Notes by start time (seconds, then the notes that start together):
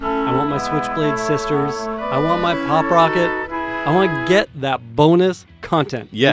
0.00 A3 C#4 E4 A4
0.47 G#3 B3 B4
0.99 A3 C#5
1.49 B3
1.73 A3
1.97 B3 B4 D5
2.24 G#3
2.45 C#4 E4 C#5
2.74 A4
2.95 D#4 F#4 B4
3.47 E4 G#4